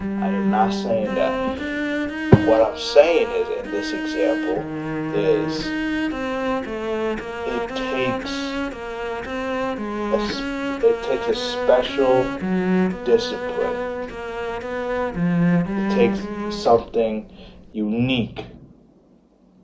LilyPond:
\new Staff \with { instrumentName = "cello" } { \time 4/4 \tempo 4 = 115 g2 c'4 d'4 | dis'4 ais2 dis'4~ | dis'8. dis2 dis'4 c'16~ | c'8. a4 ais4 c'4 cis'16~ |
cis'8. ais4 c'4 gis4 cis'16~ | cis'8. ais4 b4 cis'4 fis16~ | fis8. b2~ b16 ais4 | b4 f4 g4 gis4 | }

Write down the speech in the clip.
I am not saying that what I'm saying is, in this example, is it takes a it takes a special discipline. It takes something unique